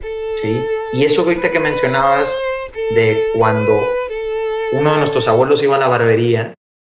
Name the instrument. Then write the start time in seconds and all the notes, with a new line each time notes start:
violin
0.02 A4
1.36 B4
2.01 C5
2.74 A4
3.40 B4
4.08 A4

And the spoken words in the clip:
¿sí? Y eso ahorita que mencionabas de cuando uno de nuestros abuelos iba a la barbería,